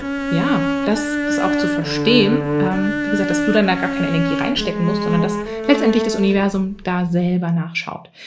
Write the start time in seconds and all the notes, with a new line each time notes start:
0.00 C#4
0.93 D4
1.82 D3
2.72 D4
3.64 C#4
4.57 G#3
5.45 A3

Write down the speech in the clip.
ja, das, das auch zu verstehen, ähm, wie gesagt, dass du dann da gar keine Energie reinstecken musst, sondern dass letztendlich das Universum da selber nachschaut.